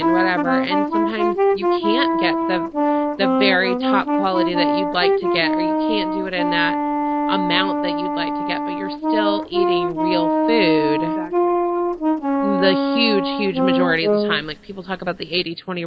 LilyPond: \new Staff \with { instrumentName = "saxophone" } { \time 4/4 \tempo 4 = 133 e'8. d'16 c'8 d'8 e'8 f'8 g'8 f'8 | e'2 d'4 c'4 | b8 c'8 d'8 e'8 d'4 g'8 f'8 | dis'2 d'2~ |
d'1 | dis'4 f'4 dis'2~ | dis'4 f'4. dis'8 cis'4~ | cis'2 c'4 gis4 | }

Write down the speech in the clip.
and whatever. And sometimes you can't get the the very top quality that you'd like to get or you can't do it in that amount that you'd like to get but you're still eating real food. Exactly. the huge huge majority of the time. Like people talk about the 80-20